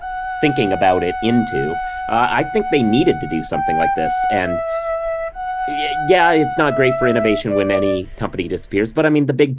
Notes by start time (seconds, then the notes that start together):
0.00 F#5
3.51 G5
3.95 F#5
4.41 E5
5.32 F#5
6.63 E5
7.47 D5